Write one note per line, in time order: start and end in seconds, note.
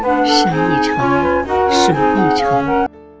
0.00 0.49 B3
0.00 0.48 D4
0.00 0.24 B4
0.00 0.50 F#5
0.25 0.49 A4
0.48 0.96 C4
0.48 0.96 D#4
0.48 0.96 G#4
0.48 1.45 G#5
0.96 1.44 C#4
0.96 1.45 F4
0.96 1.20 C#5
1.21 1.44 B4
1.45 1.66 D#4
1.45 1.69 F#4
1.45 1.93 A#4
1.45 1.92 F#5
1.66 1.90 C#4
1.66 1.91 F4
1.91 2.41 C4
1.91 2.39 D#4
1.91 2.65 G#4
1.91 2.15 G#5
2.15 2.38 F#5
2.38 2.86 C#4
2.38 2.62 F5
2.65 2.86 A#4
2.65 2.86 F#5